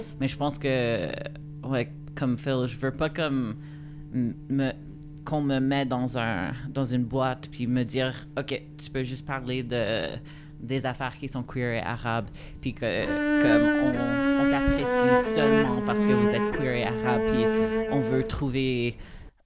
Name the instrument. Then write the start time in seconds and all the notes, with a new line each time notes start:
cello
0.00 D3
13.06 D4
13.95 C#4
14.81 B3
15.24 A3
15.66 G#3
16.55 A3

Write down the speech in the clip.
mais je pense que ouais comme Phil je veux pas comme me qu'on me met dans un dans une boîte puis me dire ok tu peux juste parler de des affaires qui sont queer et arabes puis que comme on, on t'apprécie seulement parce que vous êtes queer et arabe puis on veut trouver